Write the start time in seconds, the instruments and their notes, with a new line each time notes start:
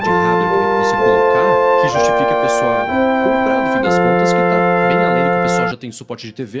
0.00 tuba F3, trombone F4, horn A4, trumpet A5
0.48 tuba G3, horn A#4
0.97 tuba A3, horn C5
1.92 tuba A#3, horn D5, trumpet G5
2.87 tuba C4, trombone E4, horn C5
3.83 tuba F3, trombone A4, trumpet F5